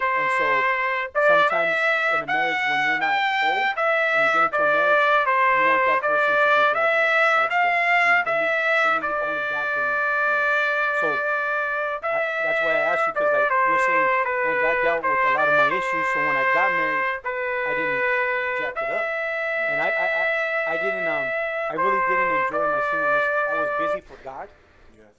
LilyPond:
\new Staff \with { instrumentName = "trumpet" } { \time 4/4 \tempo 4 = 80 c''4. d''8 e''4 fis''4 | g''4 e''4 d''4 c''4 | d''4 e''4 f''4 e''4 | d''1 |
e''4. d''8 c''4 b'4 | c''8 d''8 c''2 b'4~ | b'4 e''2.~ | e''4 c''4 d''2 | }